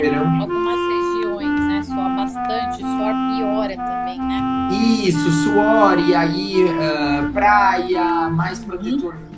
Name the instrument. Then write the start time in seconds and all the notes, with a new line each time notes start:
clarinet
0.00 C4
0.46 F4
1.38 D4
1.86 C4
2.31 B3
2.79 C4
3.73 B3
4.15 C4
5.10 D4
6.50 E4
6.96 D4
7.31 C4
7.42 B3
7.90 E4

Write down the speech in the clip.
verão. Algumas regiões, né? Soa bastante, suor piora também, né? Isso, suor, e aí uh, praia, mais protetor, uhum.